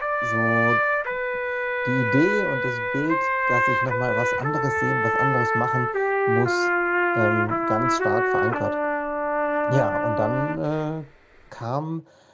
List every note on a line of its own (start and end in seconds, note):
0.00 1.03 D5
1.05 3.09 B4
3.09 3.87 C5
3.89 4.41 B4
4.43 5.94 A4
5.94 6.45 G4
6.45 7.48 F4
7.50 8.00 E4
8.00 8.52 F#4
8.53 10.60 D4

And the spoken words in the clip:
so die Idee und das Bild, dass ich nochmal was anderes sehen, was anderes machen muss, ähm, ganz stark verankert. Ja, und dann äh, kam